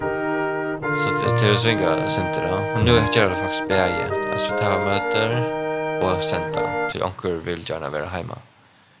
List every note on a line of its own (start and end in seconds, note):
0.00 0.79 D#3
0.00 0.82 D#4
0.00 0.81 G4
0.00 0.80 A#4
0.81 1.22 D3
0.81 1.64 F4
0.81 4.48 A#4
0.81 1.22 F5
1.23 1.62 A#2
1.23 1.64 D5
1.62 2.84 D#3
1.62 2.86 D#4
1.62 2.86 G5
2.85 3.26 D4
2.85 3.28 F4
2.85 3.27 G#5
3.26 3.67 D#4
3.26 3.68 D#4
3.26 3.68 G5
3.68 3.90 A#3
3.68 4.08 D4
3.68 4.09 F5
3.90 4.08 G#3
4.08 4.48 G3
4.08 4.90 D#4
4.08 4.48 D#5
4.48 4.89 G#3
4.48 4.89 C5
4.48 5.30 F5
4.90 5.28 A#3
4.90 5.31 D4
4.90 6.92 A#4
5.28 6.51 D#3
5.28 6.51 D#4
5.28 6.52 G5
6.51 6.92 A#3
6.51 6.91 D4
6.51 6.92 F5